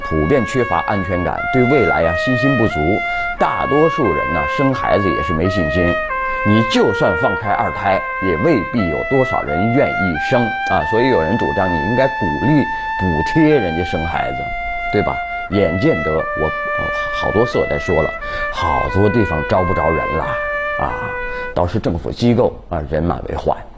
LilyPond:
\new Staff \with { instrumentName = "trumpet" } { \time 4/4 \tempo 4 = 89 cis''2 f''4 dis''4 | f''4 cis''4 c''4 cis''4 | dis''4 c''4 ais'4 c''4~ | c''4 e''4 f''4 g''4 |
a''1 | g''4 f''2 e''4 | d''2 e''4 d''8 c''8 | b'4 c''4 d''4 b'4 | }